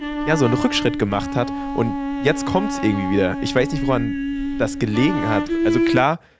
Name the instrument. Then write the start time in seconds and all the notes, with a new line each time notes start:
viola
0.00 D4
1.08 C#4
4.92 D4
5.48 E4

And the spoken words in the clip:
ja, so einen Rückschritt gemacht hat. Und jetzt kommt es irgendwie wieder. Ich weiß nicht, woran das gelegen hat. Also klar,